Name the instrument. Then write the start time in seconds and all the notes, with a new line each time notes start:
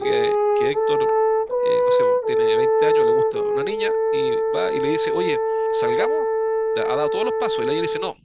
horn
0.00 G#4
0.73 A4
1.49 B4
2.23 A4
3.32 G#4
3.68 A4